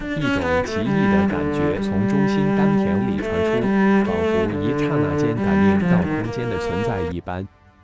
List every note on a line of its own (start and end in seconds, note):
0.00 0.22 D4
0.22 0.42 C#4
0.42 0.64 B3
0.66 0.85 A3
0.85 1.29 G3
1.31 1.75 D3
1.76 3.18 G3
3.20 3.62 A3
3.62 4.05 G3
4.05 4.49 A3
4.51 5.36 D3
5.36 5.80 G3
5.80 6.02 F3
6.02 6.24 D#3
6.24 7.12 A#3